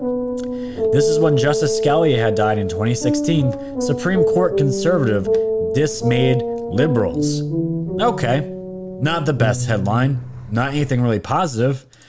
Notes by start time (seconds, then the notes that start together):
0.00 B3
0.77 A3
3.00 D4
3.38 C#4
3.75 B3
4.13 A3
4.50 G3
5.24 A3
6.00 A#3
6.75 B3
7.12 D3
7.50 E3
7.87 F#3
9.39 B2